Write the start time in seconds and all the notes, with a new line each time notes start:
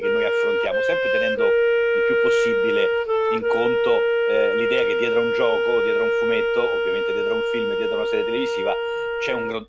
0.00 A#4
0.69 C5
1.37 A#4
3.06 A4
3.41 A#4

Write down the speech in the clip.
che noi affrontiamo sempre tenendo il più possibile in conto eh, l'idea che dietro a un gioco, dietro a un fumetto, ovviamente dietro a un film, dietro a una serie televisiva c'è un,